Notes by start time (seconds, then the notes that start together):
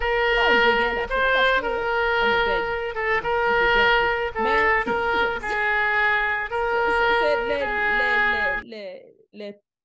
0.00 A#4
1.09 C5
1.62 A#4
2.94 A4
3.23 A#4
4.34 A4
4.85 A#4
5.42 G#4
6.50 A#4
7.59 G#4